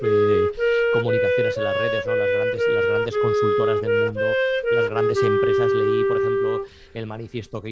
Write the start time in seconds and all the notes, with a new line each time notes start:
0.00 G#4
0.57 A#4
1.05 B4
1.55 C#5
2.05 B4
2.56 A#4
3.10 G#4
3.83 A#4
4.15 C5
4.63 A#4
4.92 G#4
5.13 G4